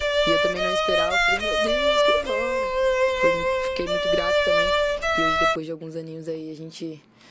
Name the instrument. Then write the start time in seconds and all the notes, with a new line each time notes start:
violin
0.00 D5
0.55 D#5
1.10 F5
1.39 D#5
1.67 D5
2.25 C5
3.86 D5
5.02 E5